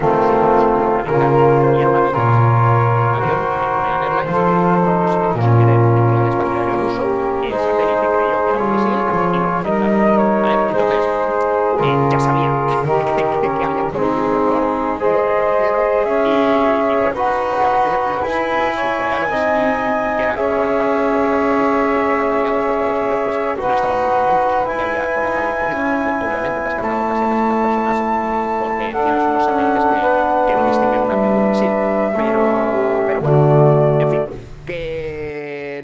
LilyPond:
<<
  \new Staff \with { instrumentName = "flute" } { \time 4/4 \tempo 4 = 56 f'4 ais'8 c''8 cis''4 c''4~ | c''4 ais'2 c''4 | cis''4 dis''8 cis''8 c''4 ais'4~ | ais'4 gis'4 dis''4 e''4 |
fis''4 gis''2 e''4~ | e''2 fis''4 gis''4~ | gis''4 a''2 fis''4~ | fis''4 e''2 d''4 | }
  \new Staff \with { instrumentName = "saxophone" } { \time 4/4 c'4 f'4 ais'2 | a'4 f'4. g'8 gis'4~ | gis'4 ais'4 gis'2 | g'4 dis'4 c''4 cis''4 |
b'4. cis''8 dis''4 cis''4~ | cis''2 b'2 | cis''2. a'4 | b'2 a'8 g'8 fis'4 | }
  \new Staff \with { instrumentName = "trombone" } { \time 4/4 a4 ais4 f'4 fis'4 | f'8 dis'8 cis'2 dis'4 | f'4 dis'2 f'4 | dis'8 cis'8 c'4 gis'2 |
fis'4 e'4 dis'4 gis'4~ | gis'2 fis'4 e'4~ | e'2. d'4~ | d'2 cis'4 a4 | }
  \new Staff \with { instrumentName = "double bass" } { \time 4/4 dis4 cis4 ais,4 dis4 | f4 ais,4 ais4 gis4 | g8 f8 g4 gis4 cis4 | dis4 gis2 cis'4 |
dis'4 e'4 c'4 cis'4~ | cis'2 dis'4 e'8 dis'8 | cis'8 b8 a2 d'8 cis'8 | b8 a8 g4 a4 d4 | }
>>